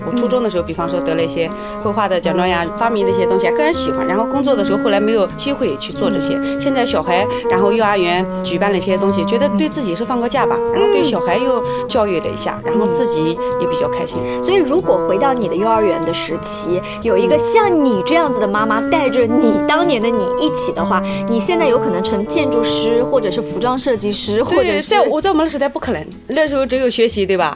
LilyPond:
\new Staff \with { instrumentName = "bassoon" } { \time 4/4 \tempo 4 = 81 gis4 cis4 gis4 fis8 gis8 | ais4 c'4 cis'4 gis4 | cis'4. b8 ais8 gis8 fis4 | g4 gis4 ais4 b4 |
gis4 ais4 b4 b,4 | e4 e'4 gis4 ais4 | b4 cis'4 d'4 b4 | g4 a4 d2 | }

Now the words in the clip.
我初中的时候，比方说得了一些绘画的奖状呀，发明的一些东西啊，个人喜欢。然后工作的时候，后来没有机会去做这些。现在小孩，然后幼儿园举办了这些东西，觉得对自己是放个假吧，然后对小孩又教育了一下，然后自己也比较开心。所以，如果回到你的幼儿园的时期，有一个像你这样子的妈妈带着你当年的你一起的话，你现在有可能成建筑师，或者是服装设计师，或者，是在我在我们那时代不可能，那时候只有学习，对吧？